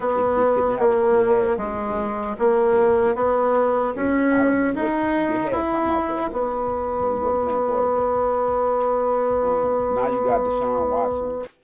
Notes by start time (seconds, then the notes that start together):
0.00 B3
0.78 A#3
1.57 G#3
2.38 A#3
3.15 B3
3.95 C#4
4.74 D#4
5.52 E4
6.32 B3